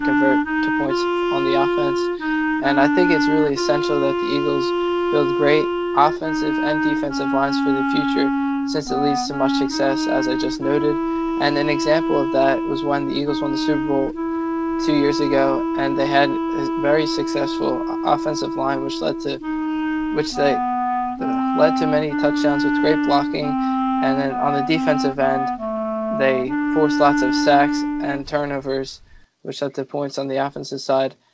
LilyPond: \new Staff \with { instrumentName = "clarinet" } { \time 4/4 \tempo 4 = 68 d'8 dis'8 f'4. dis'8 d'4 | f'2. dis'4 | cis'2 b8 cis'8 dis'4 | e'2. dis'4 |
e'1~ | e'2 dis'4 b4 | c'4 d'4. c'4 b8 | c'8 b8 a4 d'2 | }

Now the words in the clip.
convert to points on the offense. And I think it's really essential that the Eagles build great offensive and defensive lines for the future since it leads to much success, as I just noted. And an example of that was when the Eagles won the Super Bowl two years ago, and they had a very successful offensive line, which led to, which they led to many touchdowns with great blocking. And then on the defensive end, they forced lots of sacks and turnovers, which led to points on the offensive side.